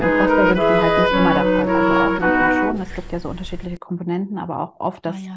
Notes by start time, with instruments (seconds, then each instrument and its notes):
0.00 bassoon G#3, clarinet D#4, oboe G#4, flute B4
0.28 oboe A#4
0.53 bassoon E3, clarinet G#4, oboe B4, flute E5
0.81 flute D#5
1.10 bassoon F#3, clarinet C#4, flute C#5
1.38 clarinet D#4, flute B4
1.65 clarinet E4, oboe A#4, flute C#5
2.18 bassoon B2, clarinet D#4, oboe F#4, flute B4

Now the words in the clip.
Imposter-Syndrom halt nicht immer der Fall. Also auch manchmal schon. Es gibt ja so unterschiedliche Komponenten, aber auch oft, Ah dass ja.